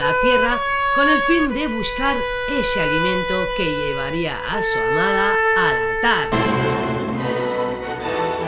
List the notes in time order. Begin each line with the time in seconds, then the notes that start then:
0.00 B4
0.49 C#5
1.49 B4
4.52 A4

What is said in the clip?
la Tierra con el fin de buscar ese alimento que llevaría a su amada al altar.